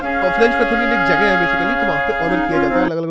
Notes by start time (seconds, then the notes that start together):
0.00 C#4 G#4 F5
1.61 C#3
2.25 D#4
2.48 C#4 F4
2.68 C4 D#4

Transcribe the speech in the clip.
फ्रेंच पैथोनियन एक जगह है बेसिकली तो वहाँ पे ऑनर किया जाता है अलग अलग